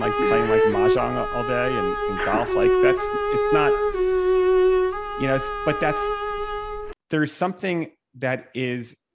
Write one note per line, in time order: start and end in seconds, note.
0.00 0.47 G#4
0.47 0.72 A4
0.72 0.96 F#4
0.97 2.46 G#4
2.47 2.97 F#4
2.97 3.94 G#4
3.94 4.92 F#4
4.92 6.90 G#4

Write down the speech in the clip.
Like playing like mahjong all day and, and golf? Like, that's it's not. You know, but that's there's something that is